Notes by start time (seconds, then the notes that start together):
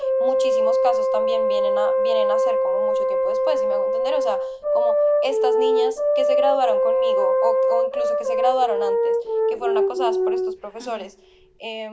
0.00 C5
4.62 D5
5.28 A4
5.96 D5
6.60 C5
7.91 D5
8.24 C5
8.58 A#4
9.25 A4
9.61 G4
9.91 F#4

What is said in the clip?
muchísimos casos también vienen a, vienen a ser como mucho tiempo después, y me hago entender, o sea, como estas niñas que se graduaron conmigo o, o incluso que se graduaron antes, que fueron acosadas por estos profesores,